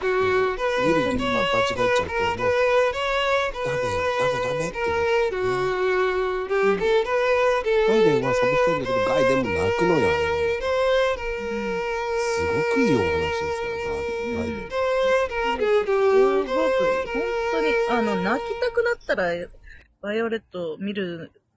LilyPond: \new Staff \with { instrumentName = "violin" } { \time 4/4 \tempo 4 = 102 fis'4 b'4 cis''4 b'8 ais'8 | b'4 cis''4 b'2 | ais'4 fis'2 g'8 a'8 | b'4 a'4 b'4 c''4 |
ais'2 c''4 ais'4~ | ais'1~ | ais'4 c''4 ais'8 gis'8 g'4 | c''4 ais'2. | }